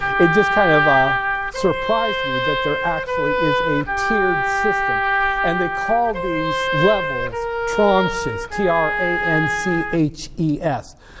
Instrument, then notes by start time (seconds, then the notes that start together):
oboe
0.00 G4
1.53 C5
3.06 B4
3.86 G4
6.14 C5
7.31 A#4
8.50 G#4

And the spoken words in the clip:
it just kind of uh, surprised me that there actually is a tiered system. And they call these levels tranches, T R A N C H E S.